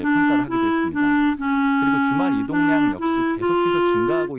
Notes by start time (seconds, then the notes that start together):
0.00 D4
0.47 E4
0.91 D4
1.37 C#4
2.49 D4
2.98 E4
3.38 F4